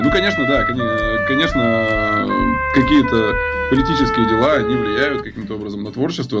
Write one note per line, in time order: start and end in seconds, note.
0.00 0.75 E5
0.78 1.51 D5
1.51 2.26 E5
2.28 3.02 C5
3.02 3.75 B4
3.75 4.50 A4
4.51 5.26 G#4